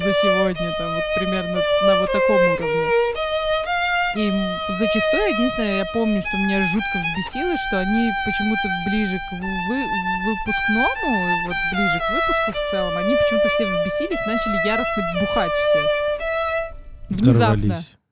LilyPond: \new Staff \with { instrumentName = "violin" } { \time 4/4 \tempo 4 = 115 d''4 dis''2 d''4 | c''4 ais'4 dis''4 f''4 | dis''1 | gis''4 g''8 gis''16 ais''16 g''2~ |
g''2 a''2 | g''4 a''4 g''8 f''8 e''4 | d''2. e''4~ | e''4 d''2 e''4 | }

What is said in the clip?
за сегодня, там, вот примерно на вот таком уровне. И зачастую, единственное, я помню, что меня жутко взбесило, что они почему-то ближе к вы- выпускному, вот ближе к выпуску в целом, они почему-то все взбесились, начали яростно бухать все. Внезапно. Дорвались.